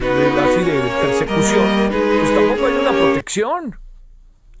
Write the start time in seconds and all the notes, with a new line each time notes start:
0.00 B3 D#4 F#4 B4
0.62 A#3 C#4 C#5
0.98 G#4
1.27 G3 A#3 A#4 D#5
1.89 G#3 D#4 G#4 B4
2.55 A#3 C#4 C#5
2.86 G4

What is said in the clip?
así de persecución, pues tampoco hay una protección.